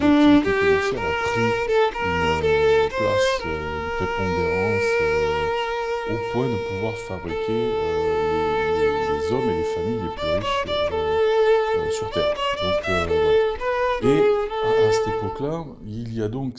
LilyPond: \new Staff \with { instrumentName = "violin" } { \time 4/4 \tempo 4 = 124 d'4 g'4 ais'4. a'8 | ais'4 a'4 c''4 ais'4~ | ais'1~ | ais'2. a'4~ |
a'1~ | a'4 d''8 cis''8 d''8 a'4.~ | a'4 d''8 cis''8 d''8 e''8 a'4 | b'4 gis'4 a'2 | }